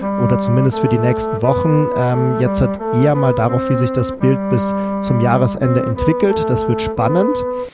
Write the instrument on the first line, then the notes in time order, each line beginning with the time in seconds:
bassoon
0.00 G3
0.70 A3
1.41 B3
2.11 A3
2.43 G3
2.78 A3
3.12 B3
3.46 C4
4.20 G3
5.59 C4
5.94 B3
6.27 A3
6.95 B3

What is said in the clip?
oder zumindest für die nächsten Wochen ähm, jetzt hat eher mal darauf, wie sich das Bild bis zum Jahresende entwickelt. Das wird spannend.